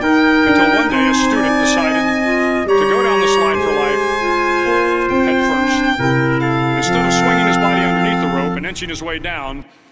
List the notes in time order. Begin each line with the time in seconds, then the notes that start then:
0.00 D#4 A#4 G5
0.46 D4
0.88 C4 C5 G#5
1.35 D5
1.81 D#5
2.23 F4
2.65 G3 G4 C#5 A#5
3.53 G#3 C5 G#5
4.20 F4
4.65 A#3
5.09 C4 G5
5.52 D4
5.98 C3 E4 A#4
6.39 A4 F5
6.84 F3 C4